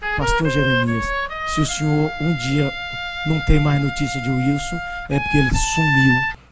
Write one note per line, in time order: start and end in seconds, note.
0.02 0.20 G#4
0.20 0.41 A#4
0.44 0.86 C5
0.86 1.29 C#5
1.29 1.68 D#5
1.68 5.08 F5
5.10 5.53 G#5
5.53 6.35 A5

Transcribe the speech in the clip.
Pastor Jeremias, se o senhor um dia não tem mais notícia de Wilson, é porque ele sumiu